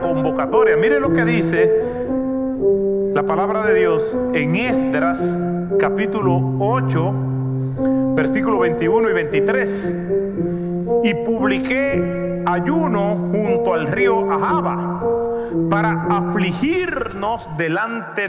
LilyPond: \new Staff \with { instrumentName = "tuba" } { \time 4/4 \tempo 4 = 116 c'4 a4 e4 a8 b8 | c'4 g2 a4 | b4 c'4 f4 g4 | c2. c'4~ |
c'8 ais8 a4 g4 f8 g8 | f4 ais4 c'4 f4~ | f2 ais4 g4 | f4 ais4 e4 f4 | }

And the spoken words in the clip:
convocatoria. Mire lo que dice la palabra de Dios en Esdras capítulo 8, versículos 21 y 23. Y publiqué ayuno junto al río Ahaba para afligirnos delante